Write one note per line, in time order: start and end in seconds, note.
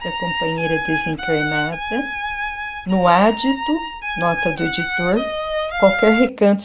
0.00 0.57 A#5
0.57 1.14 G#5
1.18 1.71 F#5
1.71 2.86 G#5
2.89 4.01 A#5
4.01 4.56 G#5
4.56 5.14 F#5
5.16 5.71 D#5
5.71 6.28 F5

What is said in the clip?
da companheira desencarnada, no ádito, nota do editor, qualquer recanto